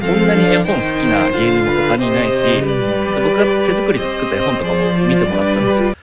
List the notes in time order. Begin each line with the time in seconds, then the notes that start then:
0.00 F3 C4 A4 F5
0.34 D4
0.64 D#3 D#4 C5 G5
1.32 D3 F4 F5
1.66 B4
1.98 C3 G4 C5 D#5
2.61 G3 B4 D5
3.96 C4 C5 D#5
4.61 F3 G#4 D5
4.96 F4
5.28 G3 D4 B4
5.62 G4
5.77 F4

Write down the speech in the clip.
こんなに絵本好きな芸人も他にいないし、うん。で僕が手作りで作った絵本とかも見てもらったんですよ。